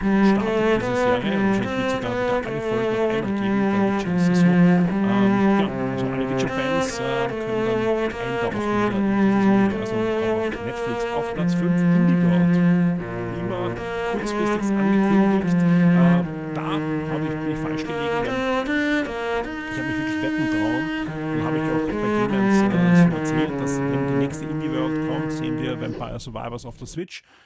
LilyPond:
\new Staff \with { instrumentName = "cello" } { \time 4/4 \tempo 4 = 74 g8 a8 b8 g8 c'8 b8 a4 | g4 f4 g4 c4 | c'8 ais8 a4 ais8 gis8 g4 | a4 ais4 f2 |
ais,4 ais8 gis8 g4 f4 | dis2 ais8 c'8 d'8 ais8 | dis'2 dis4 gis8 g8 | f8 dis8 cis4 dis2 | }